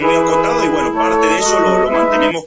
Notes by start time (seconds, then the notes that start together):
0.00 E3 E4 G#4 B4
0.92 A3 A4 C#5
1.39 G#3 F#4 D#5
1.65 F#3
1.85 G#3 E4 B4 E5
2.08 D#4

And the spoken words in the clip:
muy acotado y bueno, parte de eso lo, mantenemos